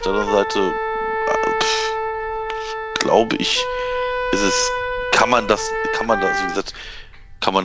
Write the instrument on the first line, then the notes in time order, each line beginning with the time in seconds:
oboe
0.00 A#4
0.25 A4
3.55 B4
5.56 A4
6.08 G4